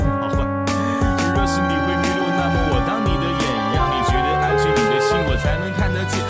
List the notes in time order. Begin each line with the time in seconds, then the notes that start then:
0.00 C#4
3.78 F4
4.13 F#4
4.48 G#4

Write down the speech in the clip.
好坏。若是你会迷路，那么我当你的眼，让你觉得安全，你的心我才能看得见。